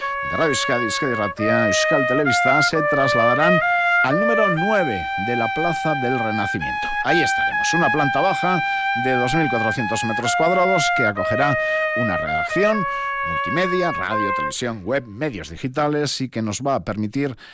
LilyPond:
\new Staff \with { instrumentName = "trumpet" } { \time 4/4 \tempo 4 = 132 cis''2. dis''4~ | dis''4 f''4 d''4. dis''8 | f''4 d''4 g''2~ | g''2~ g''8 gis''4 g''8~ |
g''8 gis''4 g''2~ g''8~ | g''4. gis''4 f''4.~ | f''8 dis''2~ dis''8 f''8 dis''8 | cis''2. c''4 | }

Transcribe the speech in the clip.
de Radio Euskadi, Euskadi Ratia, Euskal Televista se trasladarán al número 9 de la Plaza del Renacimiento. Ahí estaremos, una planta baja de 2.400 metros cuadrados que acogerá una redacción, multimedia, radio, televisión, web, medios digitales y que nos va a permitir